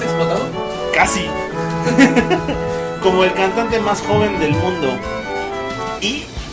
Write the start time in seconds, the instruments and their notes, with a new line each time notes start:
0.00 double bass E3, trombone B3, saxophone G#4, violin E5
0.48 double bass F#3, trombone A3, saxophone F#4, violin D5
0.77 double bass G#3, trombone B3
0.99 double bass A3, trombone C#4, saxophone E4, violin C#5
1.25 trombone D4, saxophone F#4
1.50 double bass E3, trombone E4, saxophone G#4, violin B4
2.50 trombone B3, violin E5
2.98 double bass A3, trombone C#4, saxophone A4
3.24 double bass B3, trombone D4
3.48 double bass C#4, trombone E4
3.74 double bass A3, trombone C#4
4.01 trombone D4, double bass D4, violin F#5
4.26 double bass C#4
4.49 double bass B3, saxophone B4, violin G5
4.75 double bass G3, trombone E4
4.99 double bass A3, saxophone C5, violin F#5
5.23 double bass B3, trombone D4, saxophone G4
5.48 double bass C4, trombone E4, violin E5
5.74 trombone F#4, saxophone A4